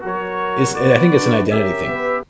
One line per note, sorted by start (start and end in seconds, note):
0.00 0.76 F#3
0.00 1.46 F#4
0.00 0.76 A#4
0.00 0.74 C#5
0.74 1.13 B3
0.74 1.49 B4
0.74 1.47 D5
1.13 1.50 D4
1.50 1.87 C#4
1.50 2.23 G4
1.50 1.86 A#4
1.50 2.23 E5
1.86 2.23 B3
1.86 2.23 B4